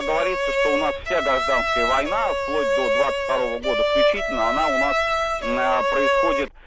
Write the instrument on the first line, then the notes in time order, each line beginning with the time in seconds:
violin
0.00 C#5
1.05 E5
2.05 C#5
3.63 D5
4.17 E5
5.41 C#5